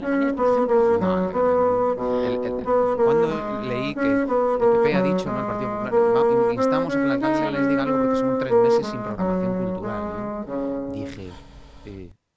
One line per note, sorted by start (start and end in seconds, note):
0.00 0.33 C#4
0.36 0.67 B3
0.67 0.99 A#3
1.00 1.32 F#3
1.32 1.96 B3
1.96 2.61 B2
2.64 2.96 B3
2.96 3.28 A#3
3.28 3.93 G#3
3.95 4.27 C#4
4.27 4.58 B3
4.58 4.91 A#3
4.91 5.24 F#3
5.24 5.89 G#3
5.90 6.55 A#3
6.56 6.86 C4
6.86 7.19 C#4
7.20 7.51 D#4
7.51 7.83 C#4
7.83 8.48 C4
8.48 8.81 A#3
8.81 9.13 G#3
9.18 9.81 F#3
9.81 10.46 G#3
10.46 11.11 C#3